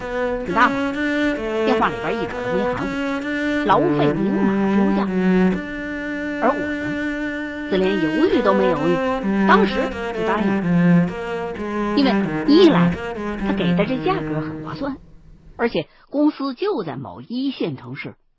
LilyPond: \new Staff \with { instrumentName = "cello" } { \time 4/4 \tempo 4 = 130 b4 cis'4 d'4 a4 | ais4 b4 cis'4 d'4 | d4 g2 fis4 | d'1~ |
d'4 dis'4 b4 c'4 | g4 c'8 ais8 a8 g8 f4 | ais4 gis4 g8 dis8 gis8 f8 | ais8 gis8 g8 f8 dis2 | }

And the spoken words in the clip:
挺大方，电话里边一点都没含糊，劳务费明码标价。而我呢，则连犹豫都没犹豫，当时就答应了，因为一来。他给的这价格很划算，而且公司就在某一线城市，